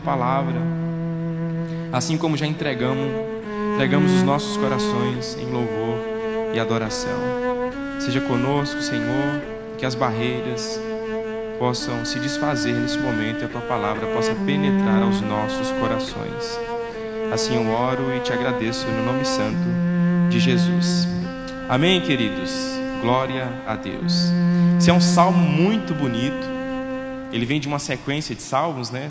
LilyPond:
\new Staff \with { instrumentName = "cello" } { \time 4/4 \tempo 4 = 70 e2. a4 | gis8 fis8 gis4 a2 | b4 cis'4 d'4 a4~ | a4.~ a16 d'2 ais16~ |
ais16 a8 g4 c'4 ais4 a16~ | a8. b4 c'4 f4~ f16~ | f8. c'2.~ c'16 | f2 c'2 | }